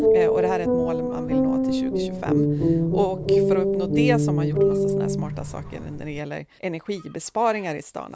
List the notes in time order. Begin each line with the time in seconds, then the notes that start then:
0.00 A3
0.64 B3
1.29 C4
1.91 F#3
2.27 D3
2.60 E3
2.90 F#3
3.26 G3
3.89 D3
4.55 G3